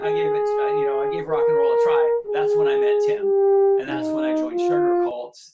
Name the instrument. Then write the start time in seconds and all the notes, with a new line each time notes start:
horn
0.00 G#4
1.28 A#4
2.25 G#4
3.18 G4
3.86 D#4
4.50 F4